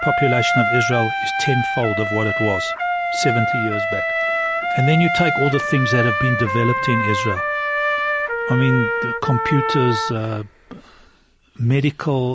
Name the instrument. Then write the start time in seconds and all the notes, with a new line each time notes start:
trumpet
0.00 F5
0.91 G5
1.83 E5
2.79 F5
3.70 E5
4.61 F5
5.53 D5
6.45 C5
7.35 D5
8.28 A#4
9.23 A4